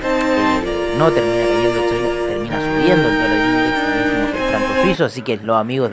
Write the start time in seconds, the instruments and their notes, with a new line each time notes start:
0.00 cello C4, viola D#4, violin C5 A5
0.62 cello A#3, viola F4, violin D5 A#5
2.47 cello D#3, viola D#4, violin A#4 G5
3.09 cello D#4
3.74 cello D4
4.31 violin C5 G#5
4.37 cello C4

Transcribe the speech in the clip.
eh, no termina cayendo, termina subiendo el dólar index, lo mismo que el franco suizo, así que los amigos